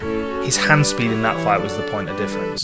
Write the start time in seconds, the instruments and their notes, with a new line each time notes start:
0.00 double bass A3, cello C#4, viola E4, violin A4
0.27 viola F#4
0.49 double bass G3, cello D4, viola G4, violin B4
1.03 double bass F#3, cello E4, violin C#5
1.31 double bass E3
1.54 double bass F#3, cello D4, viola A4, violin D5
2.06 double bass G3, viola G4, violin B4
2.31 viola A4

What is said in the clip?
his hand speed in that fight was the point of difference.